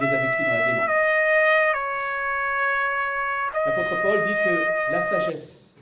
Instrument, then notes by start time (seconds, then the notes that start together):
trumpet
0.00 E5
0.87 D#5
1.73 C#5
3.53 D#5